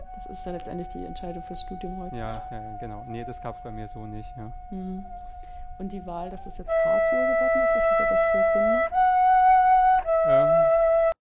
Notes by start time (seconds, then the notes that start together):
0.00 F#5
6.67 E5
8.90 F#5
10.04 E5